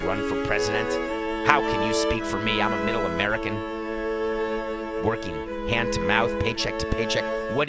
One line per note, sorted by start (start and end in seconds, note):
0.00 0.52 C#4
0.00 7.64 E4
0.00 1.08 G#4
0.00 1.61 C#5
0.53 1.07 B3
1.08 2.20 A3
1.08 2.17 A4
1.63 2.17 D5
2.18 3.29 G#3
2.18 3.27 B4
2.18 3.28 E5
3.29 5.47 A3
3.29 5.47 A4
3.29 5.46 C#5
5.46 6.53 G#3
5.46 6.55 B4
5.46 6.54 B4
6.53 7.62 A3
6.53 7.63 A4
6.53 7.64 C#5